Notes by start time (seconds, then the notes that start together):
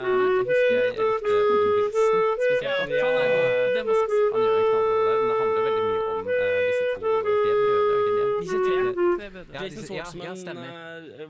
0.00 F#4
0.45 B4
0.95 A4
1.21 G#4
1.91 A4
2.37 B4
2.64 C#5
2.89 B4
3.84 A4
4.07 G#4
4.32 A4
6.25 B4
7.01 A4
7.23 G#4
8.45 F#4
8.93 F4